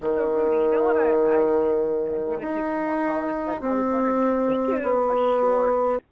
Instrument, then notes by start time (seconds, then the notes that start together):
bassoon
0.00 D#3
2.41 D#4
3.61 C4
4.82 B3